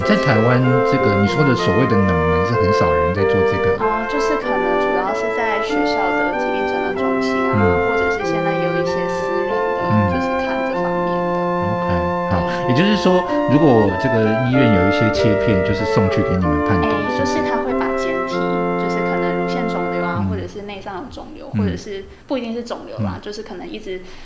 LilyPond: <<
  \new Staff \with { instrumentName = "trumpet" } { \time 4/4 \tempo 4 = 95 e''4 f''4. dis''8 d''4 | c''4 d''4 c''4 d''4 | e''4 f''4 g''4 e''4 | f''4 g''4 a''2 |
g''4 a''2.~ | a''4 ais''4 a''8 g''8 f''4 | e''2 d''2 | e''4 f''2. | }
  \new Staff \with { instrumentName = "horn" } { \time 4/4 c''2 ais'8 a'8 ais'4 | c''4 ais'4 a'4 g'4 | a'2 g'2 | a'4 c''2.~ |
c''1~ | c''4 d''4 e''4 d''4~ | d''4 cis''4 a'4 g'4~ | g'4 a'2. | }
  \new Staff \with { instrumentName = "trombone" } { \time 4/4 g'4 c'4 f'2~ | f'4 ais4 f'8 e'8 d'4 | e'4 d'2 c'4~ | c'4 g'2 f'4~ |
f'8 e'8 f'2.~ | f'2 e'4 a'4 | ais'4 a'8 g'8 f'4 d'4 | c'1 | }
  \new Staff \with { instrumentName = "tuba" } { \time 4/4 c'8 ais8 a8 g8 f4 ais4 | a4 g4 a4 b4 | cis'4 d'4 b4 c'4 | a4 e4 f8 g8 a8 f8 |
c'4 f2. | f'4 d'4 cis'4 d'4 | g4 a4 d'4 b4 | c'4 f2. | }
>>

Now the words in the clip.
在台湾，这个你说的所谓的冷门是很少人在做这个。啊，就是可能主要是在学校的疾病诊断中心啊，或者是现在也有一些私人的，就是看这方面的。OK，好，也就是说，如果这个医院有一些切片，就是送去给你们判读。哎，就是他会把简体，就是可能乳腺肿瘤啊，或者是内脏有肿瘤，或者是不一定是肿瘤啦，就是可能一直。